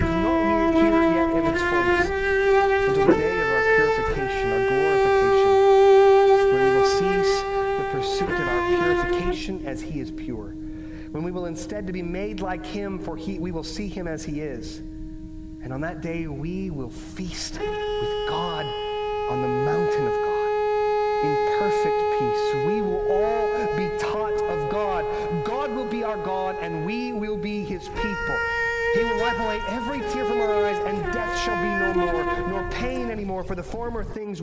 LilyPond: \new Staff \with { instrumentName = "cello" } { \time 4/4 \tempo 4 = 58 e'4. f'8 g'4 a'4 | g'1 | f'4 dis'2.~ | dis'1~ |
dis'4 gis'2.~ | gis'1~ | gis'2. ais'4~ | ais'4 gis'4 f'2 | }